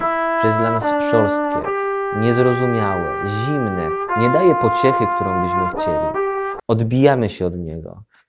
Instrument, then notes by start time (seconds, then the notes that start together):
trombone
0.00 E4
0.81 D4
1.64 G4
4.09 F4
5.76 D#4
6.14 G4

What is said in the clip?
że jest dla nas szorstkie, niezrozumiałe, zimne, nie daje pociechy, którą byśmy chcieli. Odbijamy się od niego.